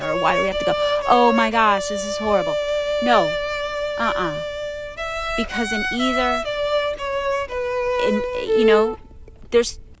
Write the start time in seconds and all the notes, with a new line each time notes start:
0.00 C#5
0.51 D5
1.01 C#5
1.51 D5
4.96 E5
5.49 F#5
5.98 E5
6.44 D5
6.98 C#5
7.48 B4
8.45 A4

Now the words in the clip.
Or why do we have to go, oh my gosh, this is horrible? No, uh uh-uh. uh. Because in either, in, you know, there's